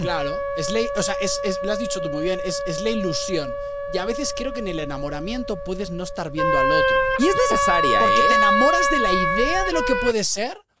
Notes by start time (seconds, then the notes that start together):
0.00 C#5
6.37 C5
7.19 C#5
9.72 B4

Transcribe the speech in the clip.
Claro, es ley, o sea, es, es- lo has dicho tú muy bien, es, es la ilusión. Y a veces creo que en el enamoramiento puedes no estar viendo al otro. Y es necesaria, Porque ¿eh? te enamoras de la idea de lo que puede ser,